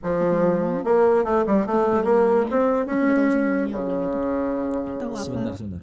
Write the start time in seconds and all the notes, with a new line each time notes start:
0.03 F3
0.84 A#3
1.24 A3
1.46 G3
1.66 A3
2.04 A#3
2.50 C4
2.86 C#4
3.72 C#3